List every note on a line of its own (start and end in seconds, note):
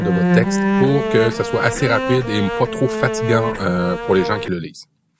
0.00 0.43 F3
0.43 0.88 G3
0.88 1.31 A3
1.31 1.76 A#3
1.79 2.21 C4
2.21 2.65 A#3
2.65 3.55 A3
3.56 4.45 A#3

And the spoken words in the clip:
de votre texte, pour que ça soit assez rapide et pas trop fatigant euh, pour les gens qui le lisent.